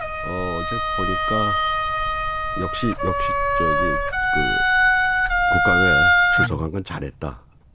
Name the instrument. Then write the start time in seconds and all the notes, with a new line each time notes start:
oboe
0.00 D#5
2.97 C#5
4.11 F#5
5.29 F5